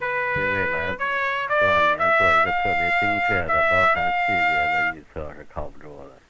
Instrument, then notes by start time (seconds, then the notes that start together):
trumpet
0.00 B4
0.98 C#5
1.49 D5
1.99 E5
2.45 F5
3.47 E5
3.95 F5